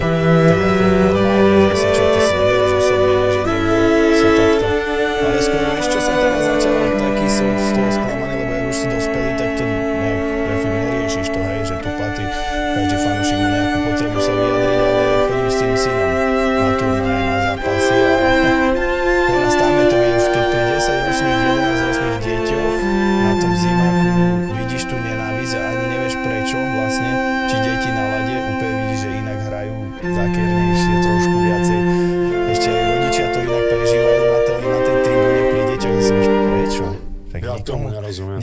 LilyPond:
<<
  \new Staff \with { instrumentName = "violin" } { \time 4/4 \tempo 4 = 52 e''4 d''2 e''4 | fis''2 e''2~ | e''2~ e''16 fis''4.~ fis''16~ | fis''16 d''4 e''4. f''8 g''8.~ |
g''16 a''4 g''2 a''8.~ | a''4~ a''16 g''2~ g''8.~ | g''2 a''2 | f''4 d''4 c''4 ais'4 | }
  \new Staff \with { instrumentName = "violin" } { \time 4/4 b'2. a'4~ | a'4 b'2 a'4~ | a'1~ | a'16 g'2. c''8.~ |
c''8. d''4. c''4.~ c''16~ | c''1~ | c''1~ | c''4 ais'4 g'2 | }
  \new Staff \with { instrumentName = "viola" } { \time 4/4 g'2 fis'4 e'4 | d'2. cis'4~ | cis'2~ cis'16 d'4.~ d'16~ | d'4~ d'16 c'2 g'8 e'16~ |
e'16 f'2 e'4 f'8.~ | f'4~ f'16 e'2~ e'8.~ | e'2 f'2~ | f'2 dis'4 d'4 | }
  \new Staff \with { instrumentName = "cello" } { \time 4/4 e8 fis8 g8 a8 b4 cis'4 | d'8 cis'8 b8 a8 g4 a4~ | a2~ a16 d'4.~ d'16~ | d'16 b4 c'2 e'8 c'16~ |
c'16 f'8 d'8 ais4 c'8 ais8 a8 g16~ | g16 f4 c'2~ c'8.~ | c'2 f2 | a4 ais4 c'4 g4 | }
>>